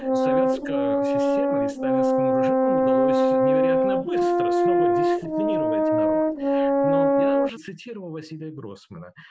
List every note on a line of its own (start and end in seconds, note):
0.00 0.58 C4
0.61 1.75 C#4
1.75 4.05 C4
4.05 5.20 F4
5.22 6.35 D#4
6.35 7.49 C#4